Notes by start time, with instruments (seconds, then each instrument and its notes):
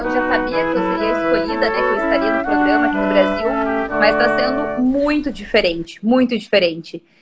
0.00 bassoon B2, clarinet D#4, oboe F#4, flute B4
0.48 bassoon E3, clarinet E4, oboe G#4
0.74 bassoon F#3, oboe A4
0.96 bassoon G#3, oboe B4, flute E5
1.21 bassoon E3
1.46 bassoon A3, oboe A4, flute C#5
1.72 bassoon B3, clarinet F#4
1.95 bassoon C#4, clarinet E4, flute E5
2.19 oboe G4
2.44 clarinet D4, bassoon D4, oboe F#4, flute F#5
2.91 bassoon G3, oboe B4, flute E5
3.38 bassoon A3, clarinet C#4, oboe A4
3.65 oboe G4
3.88 bassoon D3, clarinet A3, oboe F#4, flute D5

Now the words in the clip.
Eu já sabia que eu seria escolhida, né? Que eu estaria no programa aqui no Brasil, mas está sendo muito diferente, muito diferente.